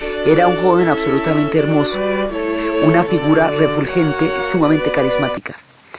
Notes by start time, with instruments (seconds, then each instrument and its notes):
0.00 cello D4, viola F#4, violin A4 D5
0.76 cello C#4, viola E4, violin E5
1.53 cello D4, viola F#4, violin D5
1.90 cello G3, violin B4
2.28 cello A3, viola E4, violin A4 C#5
3.07 cello D3, viola F#4, violin D5
3.83 cello A#3, violin C#5 F#5
4.59 cello B3, violin B4 D5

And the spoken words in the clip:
era un joven absolutamente hermoso, una figura refulgente, sumamente carismática.